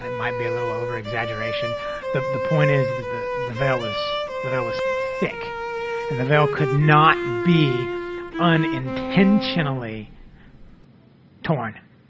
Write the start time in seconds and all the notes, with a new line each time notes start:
0.00 B4
1.04 D5
2.01 C5
3.01 B4
3.54 C5
3.79 D5
4.28 C5
5.29 A#4
6.32 G#4
6.56 G4
6.80 F4
8.32 E4
8.83 C4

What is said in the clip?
It might be a little over exaggeration. The, the point is that the, the, veil was, the veil was thick, and the veil could not be unintentionally torn